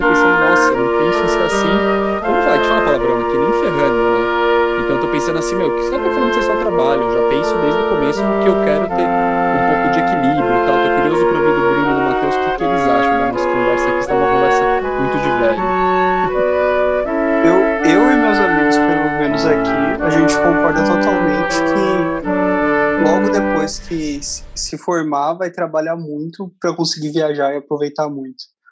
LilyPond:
<<
  \new Staff \with { instrumentName = "flute" } { \time 4/4 \tempo 4 = 81 ais'8 c''8 d''4 dis''4 f''8 dis''8 | d''1 | c''4 d''2 e''4 | f''2. cis''4 |
fis''4 f''4 cis''4 fis''4 | gis''4 a''4 d''4 e''4 | fis''2 e''4 d''4 | b'4 cis''4 d''4 b'4 | }
  \new Staff \with { instrumentName = "oboe" } { \time 4/4 f'4 ais'2 c''4 | ais'1 | c''4 ais'2. | a'2 c''4 ais'4~ |
ais'8 c''8 cis''4 gis'4 cis''4 | b'4 cis''4 b'4 a'4~ | a'2~ a'8 g'8 fis'4 | g'2 a'4. g'8 | }
  \new Staff \with { instrumentName = "clarinet" } { \time 4/4 d'8 dis'8 f'4 g'4 f'4~ | f'1~ | f'2. g'4 | c'2 f'2 |
fis'4 gis'4 f'4 fis'4~ | fis'8 f'8 fis'2 e'4 | d'2 cis'4 d'4~ | d'4 e'4 d'2 | }
  \new Staff \with { instrumentName = "bassoon" } { \time 4/4 ais4. a8 g4 a4 | ais1 | a4 ais4 a4 g4 | f2 a4 ais4 |
dis'4 cis'4 b4 ais4 | gis4 fis4 b4 cis'4 | d'4 d4 a,4 d4 | g8 fis8 e4 fis8 d8 g4 | }
>>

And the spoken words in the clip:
e pensando, nossa, não penso em ser assim. Vamos falar, a gente fala palavrão aqui, nem ferrando, né? Então eu tô pensando assim, meu, que os caras estão falando de ser só trabalho? Eu já penso desde o começo que eu quero ter um pouco de equilíbrio tal. Tô curioso para ouvir do Bruno e do Matheus o que, que eles acham da nossa conversa aqui. Está uma conversa muito de velho. eu, eu e meus amigos, pelo menos aqui, a gente concorda totalmente que logo depois que se formar vai trabalhar muito para conseguir viajar e aproveitar muito,